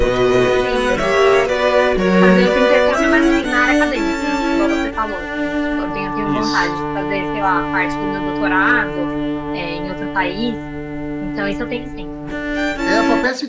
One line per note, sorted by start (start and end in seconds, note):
0.00 0.48 B2
0.00 0.98 F#4
0.00 0.97 B4
0.00 0.72 D#5
0.48 0.97 B3
0.75 0.97 F#5
0.97 1.49 A#3
0.97 1.46 G4
0.97 1.45 C#5
0.97 1.47 E5
1.45 1.96 B3
1.45 2.94 F#4
1.45 1.95 B4
1.45 1.97 D5
1.96 2.45 F#3
1.96 2.47 A#4
1.96 2.45 C#5
2.45 2.94 B3
2.45 2.96 B4
2.45 2.94 D5
2.94 3.43 C#4
2.94 3.44 E4
2.94 13.27 A4
2.94 3.18 E5
3.22 3.30 F#5
3.30 3.43 G5
3.44 3.93 D4
3.44 3.95 D4
3.44 3.93 F#5
3.93 4.93 C#4
3.93 4.19 E4
3.93 4.67 A5
4.20 4.40 D4
4.40 4.89 E4
4.67 4.91 G5
4.91 12.78 D4
4.91 5.89 D4
4.91 12.53 F#5
5.89 12.28 D3
12.30 12.76 D4
12.55 12.77 G5
12.76 13.25 C#4
12.76 13.27 E4
12.76 13.27 A5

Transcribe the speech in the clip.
outro Sim. intercâmbio? Boa. Fazer outro intercâmbio, mas assim, na área acadêmica, igual você falou, assim, tipo, eu tenho, eu tenho vontade de fazer, sei lá, parte do meu doutorado é, em outro país. Então, isso eu tenho sim. É, a FAPESP